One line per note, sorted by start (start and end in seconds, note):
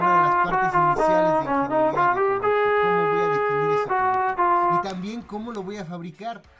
0.00 0.48 F4
0.51 0.72 F#4
0.72 0.97 F4
0.98 1.45 D#4
1.45 1.69 C#4
1.69 1.93 D#4
1.95 2.16 F4
2.16 2.40 G4
2.42 3.87 G#4
3.88 4.37 F#4
4.37 4.85 F4